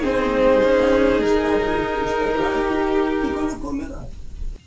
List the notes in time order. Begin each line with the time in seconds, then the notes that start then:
0.00 C4 D#4 G#4 C5
0.63 C#4
1.21 D#4 A#4
2.36 G4